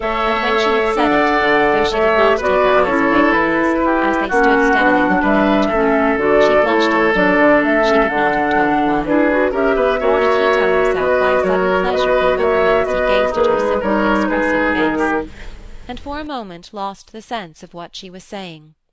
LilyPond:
<<
  \new Staff \with { instrumentName = "flute" } { \time 4/4 \tempo 4 = 126 e''2 fis''2 | e''4 d''4 cis''4 b'4~ | b'4 fis''2 e''4~ | e''4 d''4 cis''4 d''4 |
e''4 fis''2 b'4 | e''2. dis''4 | cis''4 dis''4 e''4 dis''4 | b'4 cis''4 b'4 ais'4 | }
  \new Staff \with { instrumentName = "oboe" } { \time 4/4 cis''2 d''2 | cis''4 b'4 a'2 | g'4 fis'2 b'4 | a'1~ |
a'2. gis'4 | ais'8 b'8 cis''2 b'4 | ais'4 b'4 cis''4 b'4 | dis'4 ais'4 gis'4. g'8 | }
  \new Staff \with { instrumentName = "clarinet" } { \time 4/4 a'1~ | a'8 g'8 fis'4 e'2~ | e'4 cis'4 d'2 | cis'4 fis'4 e'4 d'4~ |
d'8 cis'8 d'2 e'8 fis'8 | g'4 fis'2.~ | fis'1 | gis'4 dis'2. | }
  \new Staff \with { instrumentName = "bassoon" } { \time 4/4 a2 d'4 d4 | a4 b4 cis'8 d'8 e'4~ | e'4 ais4 b8. fis16 g4 | a4 d4 a4 fis8 d8 |
a4 d2 d'4 | cis'8 b8 ais2 b4 | fis4 b4 ais4 b4 | ais8 gis8 g4 gis4 dis4 | }
>>